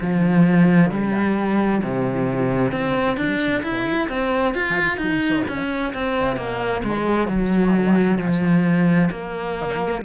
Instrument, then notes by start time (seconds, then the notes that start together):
cello
0.00 F3
0.90 G3
1.82 C3
2.71 C4
3.17 D4
3.63 E4
4.09 C4
4.54 F4
4.97 D#4
5.48 C#4
5.93 C4
6.36 A#3
6.83 G#3
7.27 F#3
8.18 F3
9.10 A#3